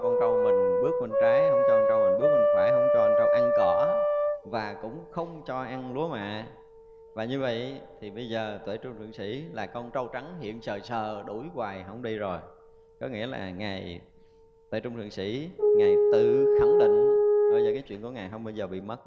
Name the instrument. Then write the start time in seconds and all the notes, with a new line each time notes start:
horn
0.00 B4
1.09 C#5
2.20 D5
4.42 A4
15.58 G#4